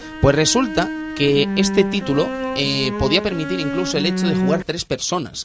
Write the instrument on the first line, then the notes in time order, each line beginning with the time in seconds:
cello
0.00 D#4
1.33 G3
2.00 C4
2.62 G#3
3.30 C#4
3.94 F#3